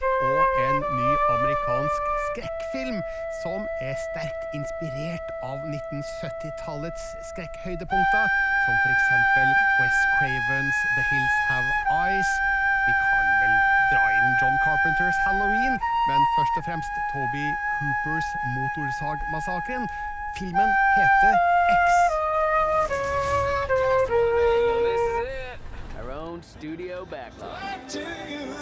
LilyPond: \new Staff \with { instrumentName = "flute" } { \time 4/4 \tempo 4 = 76 c''4 d''2 e''4~ | e''1~ | e''2 g''2~ | g''4 gis''2 g''4~ |
g''1 | ais''4 gis''2.~ | gis''2 g''4 f''4 | dis''4 cis''4 c''8 ais'4. | }